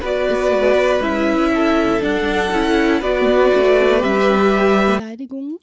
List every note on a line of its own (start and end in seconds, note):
0.00 1.00 B3
0.00 1.02 F#4
0.00 1.50 B4
0.00 1.01 D5
1.00 2.00 C#4
1.00 2.00 E4
1.00 2.01 E5
1.54 3.00 A4
2.00 2.50 D4
2.00 2.51 D4
2.00 3.02 F#5
2.51 3.01 C#4
2.51 3.01 E4
3.00 3.51 B3
3.00 3.98 F#4
3.00 5.00 B4
3.00 4.02 D5
3.53 4.03 A3
3.98 5.00 G3
3.98 4.98 G4
3.98 5.00 E5